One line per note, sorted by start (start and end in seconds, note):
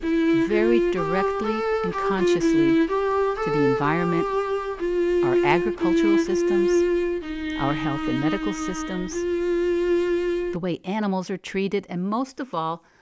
0.02 0.49 E4
0.49 0.95 F4
0.95 1.43 G4
1.43 1.91 A4
1.92 2.16 G4
2.18 2.40 F4
2.40 2.88 E4
2.88 3.36 G4
3.36 3.82 A4
3.82 4.78 G4
4.79 5.75 F4
5.80 6.25 E4
6.25 7.21 F4
7.21 9.11 D#4
9.11 10.55 F4